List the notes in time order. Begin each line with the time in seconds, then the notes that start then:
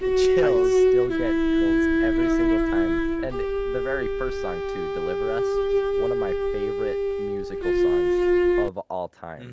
0.00 F#4
1.09 E4
3.30 G4
7.61 F4